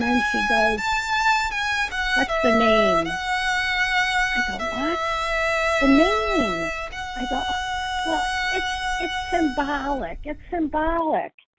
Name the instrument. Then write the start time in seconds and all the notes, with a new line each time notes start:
violin
0.00 G#5
0.77 A5
1.51 G#5
1.91 F#5
2.28 E5
3.05 F#5
4.58 E5
6.92 F#5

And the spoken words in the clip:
then she goes, What's the name? I go, What? The name. I go, Well, it's it's symbolic. It's symbolic.